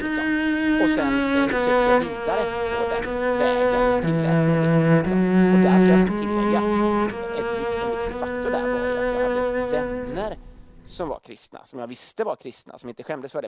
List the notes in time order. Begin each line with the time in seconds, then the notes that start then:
0.00 D#4
0.98 C#4
1.51 B3
2.02 A#3
3.04 B3
4.02 E3
5.05 F#3
6.08 G#3
7.10 A#3
8.11 B3